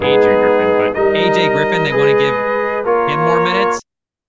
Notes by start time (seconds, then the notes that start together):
0.00 G#3 B3 D#4 G#4
0.93 G3 D#4 A#4 D#5
1.89 G#3 G#4 B4
2.84 A#3 F4 A#4 C#5